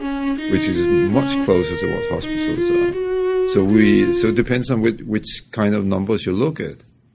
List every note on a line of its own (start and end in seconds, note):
0.00 0.37 C#4
0.38 0.75 D#4
0.75 1.10 F4
1.10 1.46 C#4
1.47 2.21 A#4
2.23 2.56 D#4
2.56 2.92 F4
2.92 3.66 F#4
3.70 4.43 F4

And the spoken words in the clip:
which is much closer to what hospitals are. So we so it depends on which, which kind of numbers you look at.